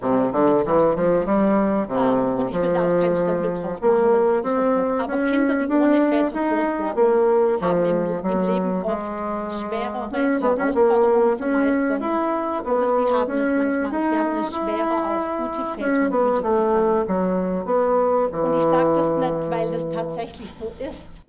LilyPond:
\new Staff \with { instrumentName = "bassoon" } { \time 4/4 \tempo 4 = 95 c8 d8 e8 f8 g4 c4 | f2 ais4 c'4 | cis'4 d'4 dis'4 ais4 | f4 fis4 gis2 |
cis'8 b16 cis'16 ais4 cis'4 e'4 | b4 cis'4 dis'4 e'4~ | e'4 cis'8 b8 a4 fis4 | b4 e2. | }